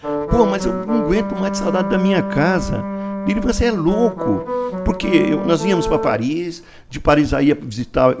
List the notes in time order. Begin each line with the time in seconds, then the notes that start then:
0.02 D3
0.26 E3
0.58 F#3
0.86 D3
1.12 G3
3.86 F#3
4.15 E3
4.44 B3
4.70 F#3
5.00 G3
5.57 A3